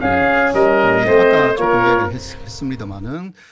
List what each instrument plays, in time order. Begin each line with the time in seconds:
0.00 horn C#4, tuba C#4, oboe G#4, trumpet F5
0.53 tuba G3, oboe A#4, trumpet D#5
1.02 tuba A3, horn C4, oboe C5
1.56 tuba A#3, horn F4, oboe A#4, trumpet C#5